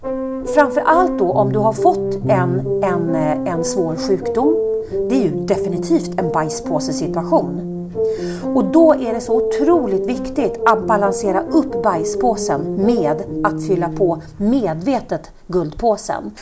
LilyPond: \new Staff \with { instrumentName = "tuba" } { \time 4/4 \tempo 4 = 136 c'4 b4 c'4 c4 | g4 c4 g4 c'4 | b4 c'8 ais8 a4 g4 | f8 g8 f4 ais4 c'4 |
f2 a8 f8 c'4~ | c'8 b8 a4 b8 g8 c'8 ais8 | a8 f8 ais8 e'8 c'8 ais8 gis8 g8 | gis8 f8 ais4 dis2 | }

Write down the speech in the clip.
framför allt då om du har fått en, en, eh, en svår sjukdom, det är ju definitivt en bajspåsesituation. Och då är det så otroligt viktigt att balansera upp bajspåsen med att fylla på medvetet guldpåsen.